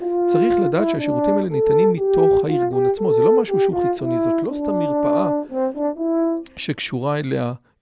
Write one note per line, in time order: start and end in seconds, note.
0.00 0.75 F4
0.75 0.98 E4
0.98 1.48 D4
1.50 1.96 A4
1.96 2.46 G4
2.48 2.71 F4
2.71 2.96 G4
2.97 3.47 A4
3.47 3.72 G4
3.72 3.97 F4
3.97 4.47 E4
4.49 5.49 D4
5.49 5.74 C4
5.74 5.95 D4
5.95 6.45 E4